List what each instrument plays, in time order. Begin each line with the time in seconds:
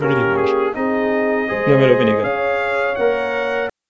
0.00 tuba A#3, trombone C#4, horn G4, trumpet A#4
0.36 trumpet G#4
0.73 tuba C4, trombone D#4, horn G#4, trumpet D#5
1.47 tuba G#3, trombone G#4, horn C5
2.23 tuba C#4, horn C#5, trumpet F5
2.95 tuba A#3, trombone A#4, trumpet F#5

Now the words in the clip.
wir richtig im Arsch. Ja, mehr oder weniger.